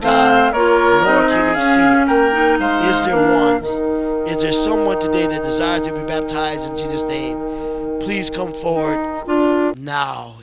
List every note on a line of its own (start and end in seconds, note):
0.00 0.51 A3
0.00 0.54 C4
0.00 0.52 C5
0.00 0.52 F5
0.52 1.04 A#3
0.52 1.04 F4
0.52 1.29 A#4
0.52 1.04 C#5
1.04 1.56 C4
1.04 1.55 D#4
1.04 1.54 D#5
1.29 2.06 G#4
1.54 2.07 C#4
1.54 2.31 C#4
1.54 2.05 F5
2.06 2.59 A#3
2.06 2.57 A#4
2.06 2.58 G5
2.31 3.08 D#4
2.59 3.10 G#3
2.59 3.07 C5
2.59 3.62 F5
3.07 3.60 A#3
3.07 3.60 D4
3.07 9.74 A#4
3.60 8.73 D#3
3.60 9.25 D#4
3.60 9.74 G5
8.74 9.25 D#4
9.25 9.74 D4
9.25 9.74 F4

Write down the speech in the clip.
God, nor can he see it. Is there one? Is there someone today that desires to be baptized in Jesus' name? Please come forward now